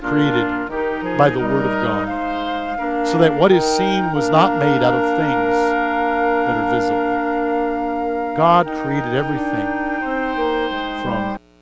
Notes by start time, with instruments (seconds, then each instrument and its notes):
0.00 bassoon A#2, clarinet D4, oboe F4, flute A#4
0.67 bassoon D#3, clarinet D#4, oboe G4
1.01 bassoon F3, oboe G#4
1.37 bassoon G3, oboe A#4, flute D#5
2.05 bassoon G#3, oboe C5, flute F5
2.77 bassoon A#3, clarinet D4, oboe A#4
3.46 bassoon D#3, clarinet D#4, flute G5
4.13 bassoon A#3, clarinet D4, flute F5
8.63 clarinet D#4, bassoon D#4, flute G5
9.33 bassoon D4
10.00 bassoon C4, oboe C5
10.35 bassoon A#3
10.70 bassoon G#3
11.03 bassoon G3